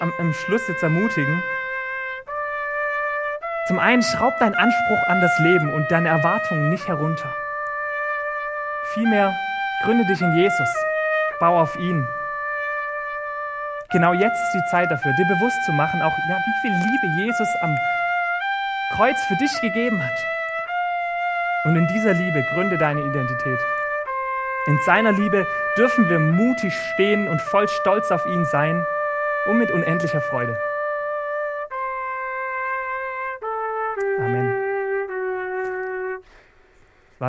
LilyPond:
\new Staff \with { instrumentName = "trumpet" } { \time 4/4 \tempo 4 = 53 c''2 d''4 e''4 | f''4 dis''4 d''2 | g''4 f''8 dis''8 d''2~ | d''16 f''4 g''2 f''8.~ |
f''16 g''4 e''4 f''4 e''8.~ | e''16 d''4 c''4 d''4 e''8.~ | e''16 d''2.~ d''8. | c''4. a'8 g'4 fis'4 | }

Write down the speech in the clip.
am, am Schluss jetzt ermutigen, zum einen, schraub deinen Anspruch an das Leben und deine Erwartungen nicht herunter. Vielmehr gründe dich in Jesus, bau auf ihn. Genau jetzt ist die Zeit dafür, dir bewusst zu machen, auch ja, wie viel Liebe Jesus am Kreuz für dich gegeben hat. Und in dieser Liebe gründe deine Identität. In seiner Liebe dürfen wir mutig stehen und voll Stolz auf ihn sein und mit unendlicher Freude. Amen. Es war